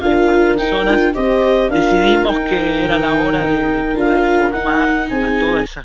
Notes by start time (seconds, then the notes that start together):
0.00 D4 F4 A#4 F5
0.57 D#4 G5
0.86 D4 F4
1.14 C4 G4 C5 D#5
1.68 D4 F4 A#4 F5
2.25 D#4 G5
2.83 D#3
3.40 D#4
3.95 D4 F4 F5
4.51 D#4 F#5
5.08 C4 G#4 G#5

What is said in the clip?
vez más personas, decidimos que era la hora de, poder formar a toda esa